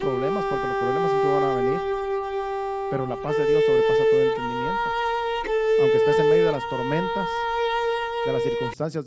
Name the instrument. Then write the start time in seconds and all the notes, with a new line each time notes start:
violin
0.00 G4
3.27 A4
4.35 A#4
5.46 A4
6.54 A#4